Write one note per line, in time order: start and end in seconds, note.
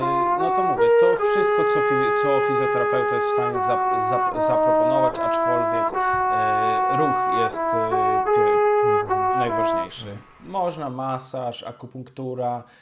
0.00 0.39 F4
0.39 0.77 F#4
0.77 1.17 A#4
1.18 3.53 G#4
3.53 4.32 F#4
4.34 5.13 D#4
5.13 5.92 E4
5.94 7.51 F#4
7.52 7.90 E4
7.90 8.25 F#4
8.25 9.04 G#4
9.09 9.47 F#4
9.47 9.87 E4